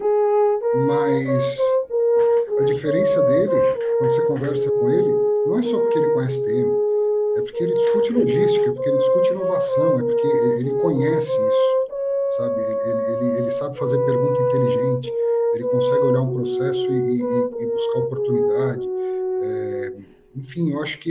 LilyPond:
\new Staff \with { instrumentName = "horn" } { \time 4/4 \tempo 4 = 96 gis'4 ais'4 cis''8 c''8 ais'4 | gis'8 cis''4 c''8 ais'4 gis'4~ | gis'4 ais'4 gis'2 | ais'4 gis'4 c''4 cis''8 c''8 |
ais'4 gis'8 ais'8 c''4 cis''4~ | cis''2 b'2 | ais'4 b'4 fis'4. b'8 | ais'4 gis'4 fis'2 | }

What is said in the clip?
Mas a diferença dele, quando você conversa com ele, não é só porque ele conhece TM, é porque ele discute logística, é porque ele discute inovação, é porque ele conhece isso, sabe? Ele, ele, ele sabe fazer pergunta inteligente, ele consegue olhar um processo e, e, e buscar oportunidade. É, enfim, eu acho que